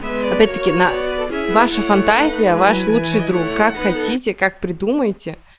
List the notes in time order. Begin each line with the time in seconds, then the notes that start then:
0.00 G#3 B3 B4 E5
0.22 D5
0.43 A#3 F#4 C#5
0.88 B3 D5
1.09 B4
1.17 A4
1.28 C#4 E4 G#4 E5
1.48 B3
1.69 A3 C#5 F#5
2.14 D#4 B4
2.46 G#3
2.57 E4 G#5
2.66 F#3
2.89 E3
3.10 C#5
3.19 D#5
3.30 A3 C#5 F#5
3.74 B3 D#4 B4
3.93 A4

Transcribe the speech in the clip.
Опять-таки, на ваша фантазия, ваш лучший друг. Как хотите, как придумаете.